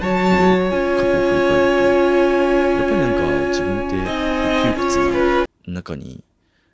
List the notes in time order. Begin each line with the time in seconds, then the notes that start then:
0.00 F#3 F#4 C#5 A5
0.70 C#4 F4 G#5
4.04 C4 D#4 D#5
4.75 C#4 F4 C#5
5.13 B4